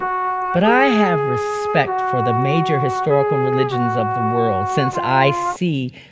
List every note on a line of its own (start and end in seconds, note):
0.00 0.61 F#4
0.63 1.86 G#4
1.86 3.09 F#4
3.09 3.71 G#4
3.71 4.93 F#4
4.93 5.55 F4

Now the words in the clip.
But I have respect for the major historical religions of the world since I see